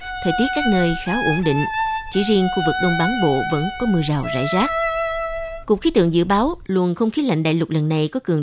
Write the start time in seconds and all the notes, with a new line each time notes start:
0.00 F#5
1.06 G#5
1.42 A5
2.13 F#5
4.22 E5